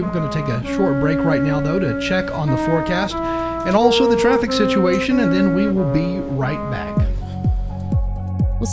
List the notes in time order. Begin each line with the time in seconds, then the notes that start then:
0.00 G#3
0.61 C#4
2.45 D#4
3.10 E4
3.78 A#3
4.45 C4
5.08 C#4
5.74 C#3
6.40 G#3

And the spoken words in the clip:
We're going to take a short break right now, though, to check on the forecast and also the traffic situation, and then we will be right back. We'll